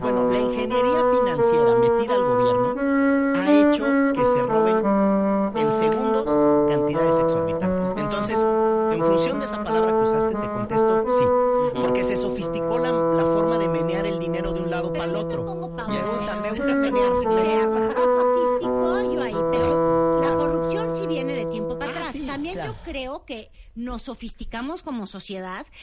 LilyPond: \new Staff \with { instrumentName = "bassoon" } { \time 4/4 \tempo 4 = 87 b,4 b4 ais4 b4 | cis'4 d'8 cis'8 b8 a8 g4 | a4 d4 e4 fis8 gis8 | a4 e8 gis8 a4 gis8 a8 |
b4 b,4 e2~ | e2. gis4 | cis'8 b8 a4 b4 b,4 | e1 | }